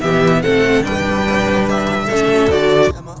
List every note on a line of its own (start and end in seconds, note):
0.00 0.43 E3
0.00 0.43 B3
0.00 0.42 G4
0.00 0.42 E5
0.42 0.84 A3
0.42 0.82 C4
0.42 0.84 A4
0.42 0.83 F#5
0.82 2.09 G3
0.82 2.07 D4
0.82 2.05 B4
0.82 1.68 G5
1.70 2.51 E5
2.05 2.50 A3
2.05 2.88 A4
2.12 2.49 C#4
2.49 2.91 D3
2.49 2.91 F#4
2.49 2.91 D5